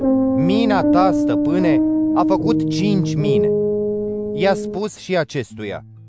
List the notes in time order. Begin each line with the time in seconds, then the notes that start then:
0.00 C4
0.80 D4
1.57 D#4
2.40 D#3
3.18 G#3